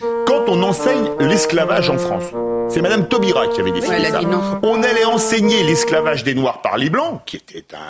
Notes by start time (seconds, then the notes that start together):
0.00 A#3
0.77 D3
1.15 D#3
1.57 F3
2.30 A#2
3.09 A#3
3.82 A3
4.21 G3
4.62 A3
5.41 A#3